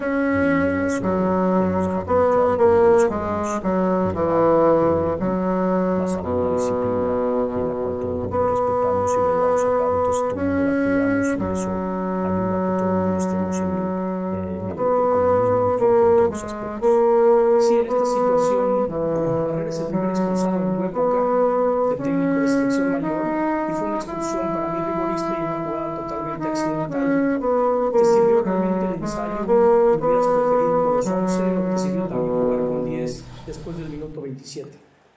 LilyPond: \new Staff \with { instrumentName = "bassoon" } { \time 4/4 \tempo 4 = 58 cis'4 fis4 b8 ais8 gis8 fis8 | e4 fis4 b,2 | b2 cis'4 fis4~ | fis2~ fis16 b4 ais8 gis16~ |
gis16 ais4 b4 e4 fis8.~ | fis16 b4 cis'4 dis'4 e'8.~ | e'4. dis'8 cis'8 b8 ais8 fis8 | gis8 ais8 b4 fis4 b,4 | }